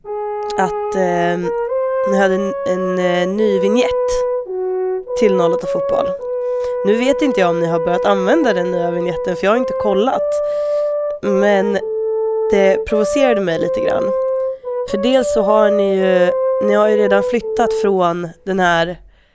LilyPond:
\new Staff \with { instrumentName = "horn" } { \time 4/4 \tempo 4 = 107 gis'2~ gis'8 ais'8 c''4 | cis''2 b'2 | fis'4 b'4 cis''4 b'4~ | b'1~ |
b'4 c''4 d''2 | c''8 ais'8 a'2 d''4 | c''2 b'8 cis''8 d''4~ | d''8 c''4. b'4 a'4 | }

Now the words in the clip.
att eh, ni hade en, en en ny vignett till 08 fotboll. Nu vet inte jag om ni har börjat använda den nya vignetten för jag har inte kollat. Men det provocerade mig lite grann. För dels så har ni ju, ni har ju redan flyttat från den här